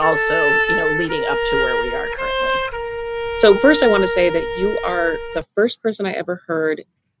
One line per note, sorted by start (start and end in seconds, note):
0.01 1.08 A4
1.08 2.16 A#4
2.17 2.71 C5
2.72 5.42 A#4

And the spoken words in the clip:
also, you know, leading up to where we are currently. So first I want to say that you are the first person I ever heard